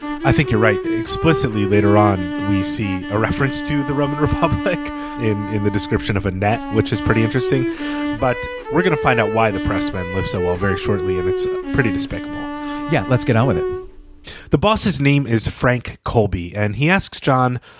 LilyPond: \new Staff \with { instrumentName = "viola" } { \time 4/4 \tempo 4 = 139 d'8 e'8 fis'4 e'8 g'4 fis'8 | e'4 d'4. cis'8 d'4~ | d'1~ | d'2. cis'4 |
d'4 fis'8 e'8 d'4 b'4 | a'2 d'4 b'4 | a'8 g'8 fis'2 cis'4 | d'2. fis'4 | }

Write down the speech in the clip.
I think you're right. Explicitly later on, we see a reference to the Roman Republic in, in the description of a net, which is pretty interesting. But we're going to find out why the pressmen live so well very shortly, and it's pretty despicable. Yeah, let's get on with it. The boss's name is Frank Colby, and he asks John